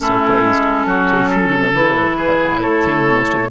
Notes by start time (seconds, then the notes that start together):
0.00 A3 C#4 E4 A4
0.44 G#3
0.85 F#3 F#4
1.30 A4
1.73 E3 E4 B4
2.16 G#4
2.61 A3 A4 C#5